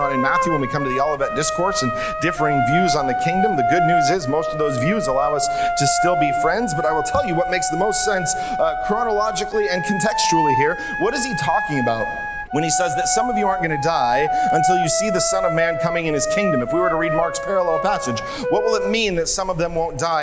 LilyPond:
\new Staff \with { instrumentName = "flute" } { \time 4/4 \tempo 4 = 101 c''4 cis''4 dis''2 | f''4 fis''4 f''4 dis''4~ | dis''4 f''2 fis''4~ | fis''1 |
gis''4 a''4 gis''2~ | gis''4 fis''2 gis''4 | fis''4 e''2 dis''4 | e''8 dis''8 cis''2 b'4 | }